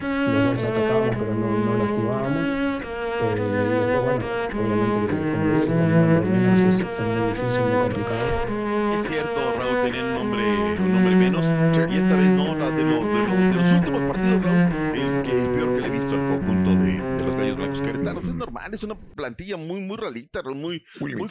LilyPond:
\new Staff \with { instrumentName = "cello" } { \time 4/4 \tempo 4 = 106 cis'4 a4 gis2 | cis'4 ais4 b4. ais8 | gis4 dis4 e4 fis4 | ais4 b4 ais4 gis4 |
ais4 b8 ais8 gis4 fis4 | e4 fis4 dis4 gis8 fis8 | f8 cis8 fis8 f8 dis8 cis8 b,4 | cis4 fis,4 c4 cis4 | }